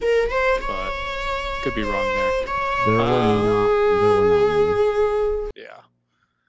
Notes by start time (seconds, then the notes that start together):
0.01 A#4
0.29 C5
0.60 C#5
1.83 C5
2.47 C#5
3.06 G#4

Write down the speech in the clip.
but could be wrong there. There were Uh, not there were not many. Yeah.